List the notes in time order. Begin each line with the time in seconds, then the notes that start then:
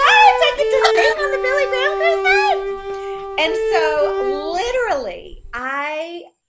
0.00 B4
0.59 A4
1.17 G4
3.43 A4
3.98 G4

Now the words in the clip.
I get to sing on the Billy Graham Crusade? And so literally, I